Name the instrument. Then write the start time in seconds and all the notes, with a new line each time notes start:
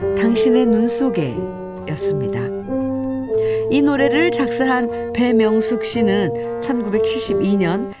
tuba
0.00 G3
0.33 A3
0.64 A#3
1.35 F#3
1.99 G3
2.68 C4
3.27 A3
3.97 A#3
5.26 A3
5.95 A#3
6.92 A3
7.27 G3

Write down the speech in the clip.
당신의 눈 속에 였습니다. 이 노래를 작사한 배명숙 씨는 1972년